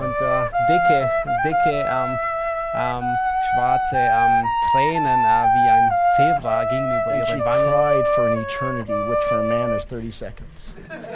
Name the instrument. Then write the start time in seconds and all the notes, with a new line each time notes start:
flute
0.00 D5
0.52 F5
0.99 E5
1.25 F5
1.37 G5
1.50 F5
1.71 E5
2.99 F#5
3.93 G5
4.43 A#5
4.93 A5
5.42 G5
5.90 F5
6.43 E5
7.38 D5
8.34 C#5
8.87 D5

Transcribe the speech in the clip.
Und äh, dicke, dicke, ähm, ähm, schwarze ähm, Tränen äh, wie ein Zebra gingen über And ihre Wangen. cried for an eternity, which for a man is 30 seconds.